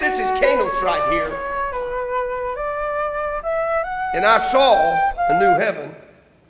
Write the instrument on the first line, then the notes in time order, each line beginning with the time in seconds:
flute
0.00 F#4
0.42 B4
0.64 C#5
0.85 D5
1.29 C#5
1.71 B4
2.55 D5
3.42 E5
3.83 F#5
4.69 G5
5.16 F5